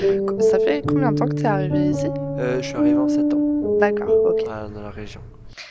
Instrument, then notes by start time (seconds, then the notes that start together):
tuba
0.00 G3
0.37 A3
0.84 D3
1.70 D4
1.91 C#4
2.76 D4
3.62 G#3
4.06 A3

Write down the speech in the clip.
Oui. Ça fait combien de temps que tu es arrivé ici? Euh, je suis arrivé en septembre D'accord, ok. à- dans la région.